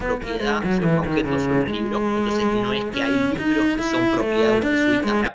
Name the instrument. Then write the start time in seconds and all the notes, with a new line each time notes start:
cello
0.00 B3
0.22 A#3
0.40 G#3
0.64 F#3
0.82 E3
1.06 D#3
1.24 C#3
1.66 G#3
2.93 C#4
3.38 D#4
3.78 E4
4.20 A3
4.62 D4
5.03 G#3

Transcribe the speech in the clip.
propiedad sobre un objeto, sobre un libro. Entonces no es que hay libros que son propiedad de un jesuita, la